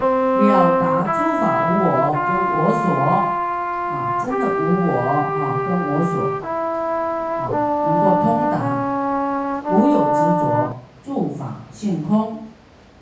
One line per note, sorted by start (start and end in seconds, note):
0.00 1.05 C4
1.05 2.12 E4
2.13 4.28 F4
4.30 6.42 G4
6.42 7.50 E4
7.51 8.58 D4
8.58 9.63 C#4
9.63 10.70 D4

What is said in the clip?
了达诸法无我跟我所，啊，真的无我啊跟我所，啊，能够通达，无有执着，诸法性空，